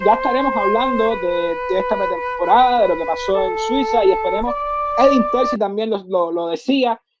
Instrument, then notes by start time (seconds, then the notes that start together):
flute
0.00 C5
1.10 B4
3.33 A4
4.45 D5